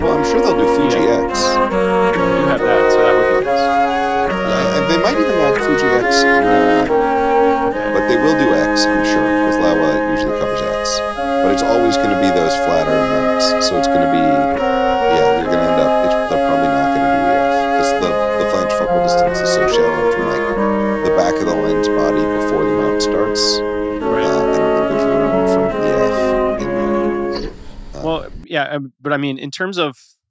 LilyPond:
<<
  \new Staff \with { instrumentName = "flute" } { \time 4/4 \tempo 4 = 70 ais'4. c''8 cis''4 dis''4 | f''8 fis''8 dis''2 f''4 | g''4 gis''2. | dis''4 f''2 dis''4 |
f''4 fis''4 gis''4 f''4~ | f''4 dis''4 f''8 dis''8 cis''4~ | cis''4 c''2. | cis''8 dis''8 e''4 dis''4 cis''4 | }
  \new Staff \with { instrumentName = "horn" } { \time 4/4 f'2 ais'4 c''4 | cis''2 c''8 ais'8 gis'4 | ais'4 c''2.~ | c''4 cis''2 dis''4 |
cis''2 dis''4 cis''4~ | cis''4 c''2 ais'4~ | ais'4 gis'2. | fis'4 gis'8 a'8 gis'8 fis'8 f'4 | }
  \new Staff \with { instrumentName = "cello" } { \time 4/4 cis'4. c'8 ais8 cis'8 fis'4 | gis'4 ais'4 gis'8 fis'8 f'8 dis'8 | cis'4 dis'2. | gis'1~ |
gis'4 ais'4 gis'2~ | gis'2~ gis'8 fis'8 f'4 | dis'1 | cis'2 c'4 gis4 | }
  \new Staff \with { instrumentName = "bassoon" } { \time 4/4 ais4. gis8 fis8 f8 dis4 | cis4 fis4 gis4 cis'8 c'8 | ais4 gis2.~ | gis4 cis'2 c'4 |
cis'4 c'8 ais8 c'4 cis'4~ | cis'4 gis4 f4 ais8 gis8 | g8 dis8 gis2. | a4 gis8 fis8 gis4 cis4 | }
>>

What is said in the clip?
Well, I'm sure they'll do Fuji Yep. X. Well, I do have that, so that would be nice. Yeah, I- Um, they might even have Fuji X now, okay, but they will do X, I'm sure, because Laowa usually covers X. But it's always going to be those flatter mounts, so it's going to be, yeah, you're going to end up. It's they're probably not going to do EF because the the flange focal distance is so shallow from like the back of the lens body before the mount starts. right. Uh, I don't think there's room for an EF in there. Um, well, yeah, um, but I mean, in terms of